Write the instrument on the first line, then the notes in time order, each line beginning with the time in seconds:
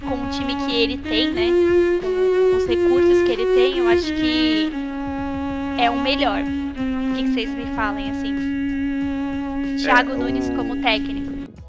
viola
0.01 C#4
1.04 D#4
1.34 F4
2.02 F#4
2.67 F4
3.36 F#4
3.74 F4
4.02 D#4
4.72 C#4
6.75 C4
7.42 C#4